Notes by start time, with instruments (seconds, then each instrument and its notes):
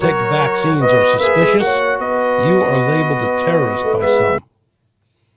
0.00 tuba F#3, trombone F#4, horn A#4, trumpet C#5
0.79 tuba B3, horn B4, trumpet D#5
1.18 tuba A#3, trombone G#4, trumpet E5
1.41 tuba G#3
1.59 tuba A#3, trombone F#4, horn C#5, trumpet F#5
1.99 tuba B3, horn B4, trumpet D#5
3.83 tuba A3
3.99 tuba G#3, trombone B3, trumpet E5